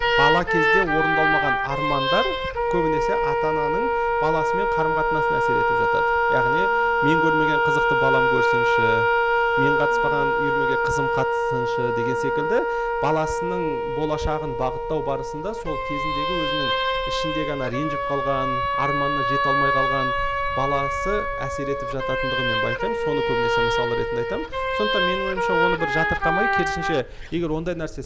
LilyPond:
\new Staff \with { instrumentName = "oboe" } { \time 4/4 \tempo 4 = 71 ais'8 a'8 g'4 c''4 ais'4~ | ais'1~ | ais'1~ | ais'1~ |
ais'2~ ais'8 c''4.~ | c''4 cis''2.~ | cis''2 c''4 ais'4~ | ais'4 c''4 ais'8 gis'8 g'4 | }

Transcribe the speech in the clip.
бала кезде орындалмаған армандар көбінесе ата ананың баласымен қарым қатынасына әсер етіп жатады. Яғни мен көрмеген қызықты балам көрсінші мен қатыспаған үйірмеге қызым қатысыншы деген секілді баласының болашағын бағыттау барысында сол кезіндегі өзінің ішіндегі ана ренжіп қалған арманына жете алмай қалған баласы әсер етіп жататындығы мен байқаймын. Соны көбінесе мысал ретінде айтамын сондықтан менің ойымша оны бір жатырқамай керісінше егер ондай нәрсе